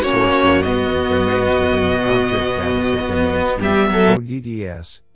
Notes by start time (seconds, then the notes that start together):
0.00 A#3 C#4 F#4 C#5
0.61 B3 D#5
1.81 B2
3.00 B3
3.58 G3 G4 E5
3.89 F#3 A4